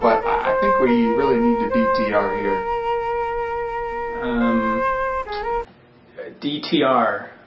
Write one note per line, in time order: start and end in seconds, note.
0.01 0.21 A4
0.21 0.42 A#4
0.44 0.86 C5
0.86 1.69 A#4
1.69 2.11 C5
2.11 4.40 A#4
4.40 5.24 C5
5.26 5.42 G#4
5.42 5.63 A#4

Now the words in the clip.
but I, think we really need to DTR here. Um, DTR.